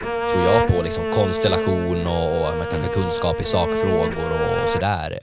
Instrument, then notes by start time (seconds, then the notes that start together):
cello
0.03 A#3
0.68 A3
2.06 A#3
3.43 A3
4.12 A#3